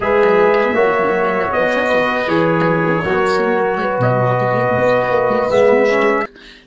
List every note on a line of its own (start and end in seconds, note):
0.00 0.74 G#3
0.00 0.74 G#4
0.00 0.75 B4
0.00 1.52 E5
0.74 1.50 A#3
0.74 2.26 F#4
0.74 1.88 C#5
1.52 2.27 B3
1.52 2.28 D#5
1.88 3.02 B4
2.27 3.03 E3
2.27 3.03 G#4
2.27 3.99 C#5
3.03 3.99 F#3
3.03 5.50 F#4
3.03 3.79 A#4
3.81 6.26 B4
3.99 4.75 B2
3.99 5.50 D#5
4.76 5.09 B3
5.09 5.47 A#3
5.50 6.26 G#3
5.50 5.87 B3
5.50 6.26 E5
5.88 6.26 C#4